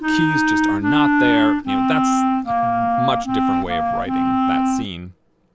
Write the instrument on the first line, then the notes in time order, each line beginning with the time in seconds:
clarinet
0.00 D#4
0.80 D4
1.64 C4
2.44 A#3
3.25 C4
3.66 A#3
4.05 C4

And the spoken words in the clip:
keys just are not there. You know, that's a much different way of writing that scene.